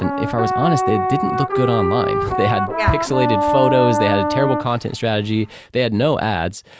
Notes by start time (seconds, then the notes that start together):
0.00 C#4
0.37 F#4
1.49 G4
2.29 F#4
2.70 E4
3.10 D4